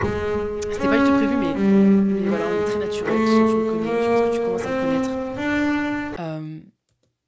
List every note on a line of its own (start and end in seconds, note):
0.02 0.77 G#3
0.77 1.54 C#4
1.54 2.30 G3
2.30 3.07 G#3
3.09 3.85 A3
3.85 4.62 A#3
4.63 5.36 C4
5.36 6.13 D4